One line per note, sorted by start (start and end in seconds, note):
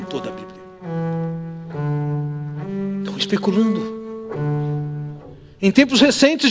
0.00 0.85 F#3
0.85 1.72 E3
1.73 2.60 D3
2.60 3.44 G3
3.44 4.31 A3
4.34 5.21 D3